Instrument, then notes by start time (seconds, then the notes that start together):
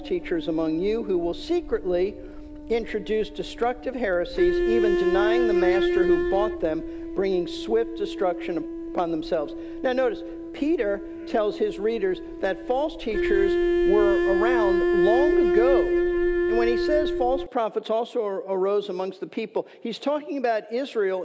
viola
0.00 D4
4.36 F4
6.55 E4
13.13 F4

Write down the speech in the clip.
teachers among you who will secretly introduce destructive heresies, even denying the master who bought them, bringing swift destruction upon themselves. Now, notice, Peter tells his readers that false teachers were around long ago. And when he says false prophets also arose amongst the people, he's talking about Israel